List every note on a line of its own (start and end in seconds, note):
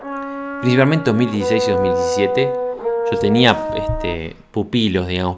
0.00 1.37 C#4
1.37 2.76 B3
2.81 3.49 A#3
3.49 4.19 D#4